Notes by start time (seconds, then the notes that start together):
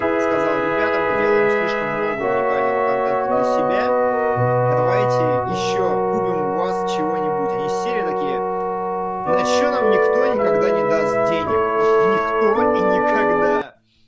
0.00 E4 G#4 B4 E5
1.11 G#3
2.19 A#3 F#4 C#5
3.27 B3 D#5
3.85 B4
4.12 A#4
4.36 B2 B4
5.47 F#3 A#4 C#5
9.25 B3 B4 D5
9.79 A3
10.35 G#3 E4 E5
11.46 A3 A4 C#5
12.54 B3 D4 D5
13.08 G#4